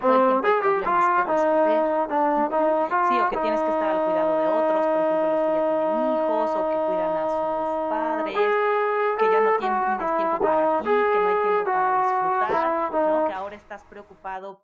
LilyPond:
\new Staff \with { instrumentName = "trombone" } { \time 4/4 \tempo 4 = 144 c'4 gis'8 g'8 f'4 dis'4~ | dis'4 d'4 dis'4 f'4 | dis'1~ | dis'1~ |
dis'1 | gis'2 a'4 fis'4 | e'4 dis'4 gis'2 | fis'2 e'4 dis'4 | }